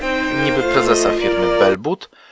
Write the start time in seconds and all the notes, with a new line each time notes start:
0.00 C4 D#4 C5 G5
0.33 A#3
0.59 A3 F4 F5
0.89 D#5
1.17 A#3 A#4 D5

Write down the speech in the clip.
niby prezesa firmy Belbut,